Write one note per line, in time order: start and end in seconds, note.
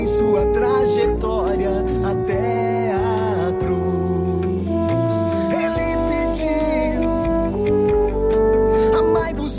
0.00 1.15 G#4
1.20 4.65 F#4
4.65 6.37 E4
6.37 6.94 D#4
6.94 7.52 E4
7.53 8.11 G#4
8.11 9.25 A4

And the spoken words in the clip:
em sua trajetória até a cruz. Ele Amai-vos